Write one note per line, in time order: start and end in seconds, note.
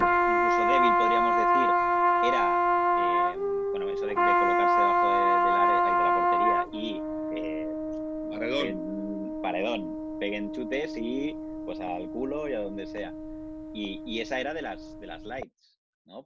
0.00 3.33 F4
3.33 4.16 G4
4.16 6.65 F4
6.65 15.40 D#4